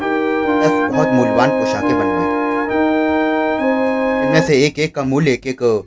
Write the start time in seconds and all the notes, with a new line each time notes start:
0.00 D#4 G4 A#4 G5
0.43 D4 F4
0.88 C4 D#4 C5 G#5
1.79 D4 F4 A#4
2.67 D#4 G5
3.58 C4 C5 G#5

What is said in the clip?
दस बहुत मूल्यवान पोशाकें बनवाई, जिनमें से एक एक का मूल्य एक एक